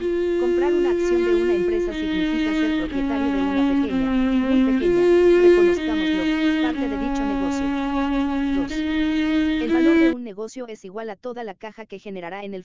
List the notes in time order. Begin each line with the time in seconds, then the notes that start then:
0.00 F4
1.90 D#4
2.91 C#4
3.88 C4
4.81 F4
5.76 D#4
6.74 C#4
8.70 D#4
9.69 E4